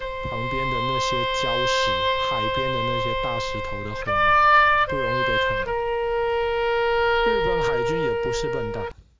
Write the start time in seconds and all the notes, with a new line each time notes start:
0.00 C5
4.06 D5
4.87 C5
5.65 A#4